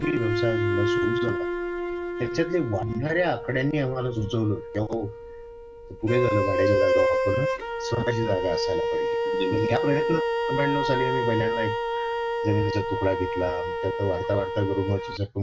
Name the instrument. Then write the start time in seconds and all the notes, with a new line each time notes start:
violin
0.01 F4
3.03 A#4
6.07 C5
7.59 A#4